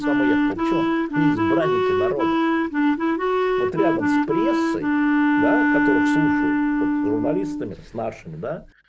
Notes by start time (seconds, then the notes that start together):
0.00 D4
0.55 E4
1.10 D4
1.35 E4
1.59 F#4
2.16 E4
2.70 D4
2.97 E4
3.17 F#4
3.73 E4
3.98 D4
4.26 E4
4.79 D4